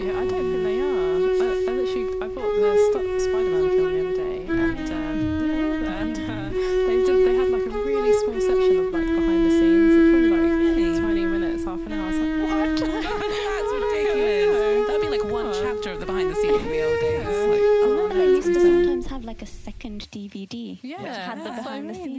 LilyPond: \new Staff \with { instrumentName = "viola" } { \time 4/4 \tempo 4 = 101 fis'1 | gis'4 fis'2~ fis'8 e'8 | dis'2. fis'4~ | fis'4 gis'4 fis'4 e'4~ |
e'1 | dis'2 gis'2~ | gis'2. fis'8 gis'8 | ais'4 gis'4. fis'8 f'4 | }